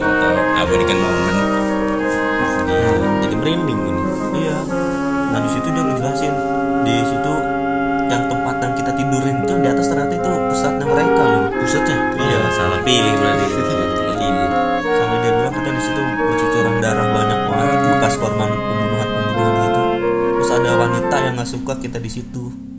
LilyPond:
<<
  \new Staff \with { instrumentName = "flute" } { \time 4/4 \tempo 4 = 90 ais'8 c''8 cis''4 dis''8 cis''8 c''4 | ais'4 c''2 cis''4 | dis''4 f''2.~ | f''1~ |
f''16 fis''4 gis''2 f''8.~ | f''16 dis''4 f''4 fis''4 gis''8.~ | gis''4~ gis''16 fis''4 f''4 dis''8.~ | dis''4 f''4 cis''4 c''4 | }
  \new Staff \with { instrumentName = "oboe" } { \time 4/4 fis'8 gis'8 ais'2 gis'4 | g'8 ais'8 gis'2.~ | gis'1~ | gis'1~ |
gis'16 ais'4 gis'4 c''4 cis''8.~ | cis''16 dis''4 cis''2 c''8.~ | c''16 cis''4 dis''4 cis''4 c''8.~ | c''2~ c''8 ais'4 a'8 | }
  \new Staff \with { instrumentName = "clarinet" } { \time 4/4 dis'4 f'4 dis'2~ | dis'2. cis'4~ | cis'8 c'8 cis'2.~ | cis'2.~ cis'16 c'8.~ |
c'16 cis'4 dis'4 gis'4.~ gis'16~ | gis'2~ gis'16 ais'4 dis'8.~ | dis'4~ dis'16 gis'2~ gis'8.~ | gis'4 f'2. | }
  \new Staff \with { instrumentName = "bassoon" } { \time 4/4 dis'4 ais8 gis8 g4 gis4 | dis8 g8 gis4 fis16 gis16 fis8 f8 cis8 | gis4 cis2.~ | cis2~ cis16 cis'4 c'8.~ |
c'16 ais4 c'4 gis4 cis'8.~ | cis'16 c'4 cis'8 c'8 ais4 gis8.~ | gis16 ais4 c'4 cis'4 gis8.~ | gis4 a4 ais4 f4 | }
>>